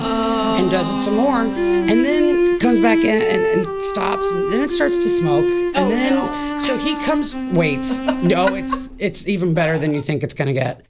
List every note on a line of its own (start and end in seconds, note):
0.00 1.56 C4
1.56 1.82 F4
1.82 2.07 E4
2.07 2.59 F4
2.60 3.12 E4
3.12 3.64 A4
3.64 4.68 G4
4.68 5.73 F4
5.73 7.29 D4
7.30 8.87 C4